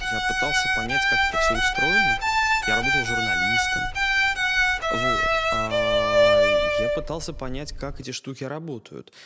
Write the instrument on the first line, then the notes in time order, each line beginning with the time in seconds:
violin
0.00 F#5
0.88 G5
1.33 E5
1.54 F#5
1.74 G5
2.21 A5
2.62 F#5
2.82 G5
3.04 F#5
3.94 G5
4.35 F#5
4.81 E5
5.70 D5